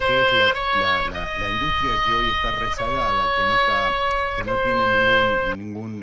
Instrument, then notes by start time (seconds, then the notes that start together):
oboe
0.00 C5
0.54 C#5
1.14 D#5
2.77 C#5
4.46 C5